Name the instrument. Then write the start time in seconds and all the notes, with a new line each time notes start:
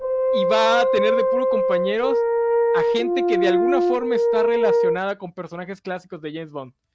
horn
0.00 C5
1.99 A#4
2.98 F4
3.98 A#4